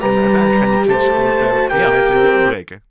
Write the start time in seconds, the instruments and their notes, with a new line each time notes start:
0.00 cello G3, viola G4, horn B4, trumpet A#5
0.86 cello A3, horn C5, trumpet A5
1.50 viola F#4
1.69 cello A#3, viola G4, horn A#4, trumpet G5
2.14 cello C4